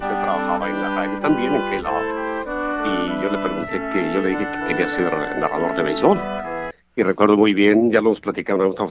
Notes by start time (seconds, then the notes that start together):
0.00 G3 B3 D4 G4
0.32 C4 A4
0.59 D4 G4 B4
1.20 F4 G4 B4
1.82 A3 E4 A4 C5
2.15 G4
2.43 B3 D4 F#4 D5
2.77 A3
3.05 G3 B4 E5
3.66 A3 C#4 A4
4.27 D3 D4 F#5
4.58 E3
4.89 D3
5.50 A3 C#4 E5
6.11 G3 B3 B4
6.42 E3 G#4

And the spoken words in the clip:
usted trabajaba en la radio también, en K-Law. Y yo le pregunté que, yo le dije que quería ser narrador de béisbol. Y recuerdo muy bien, ya lo hemos platicado en